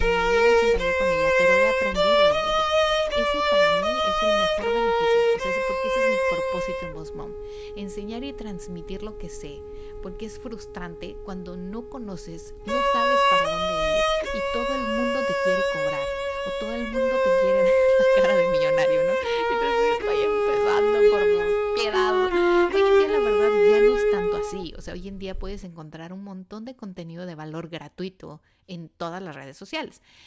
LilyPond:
\new Staff \with { instrumentName = "violin" } { \time 4/4 \tempo 4 = 78 ais'4 c''4. d''8 dis''4 | d''4 dis''4 ais'4 c''4~ | c''4 gis'2.~ | gis'1~ |
gis'8 cis''4 dis''4 cis''4.~ | cis''2 c''2~ | c''4 ais'4 gis'2~ | gis'8 fis'8 f'8 g'8 gis'2 | }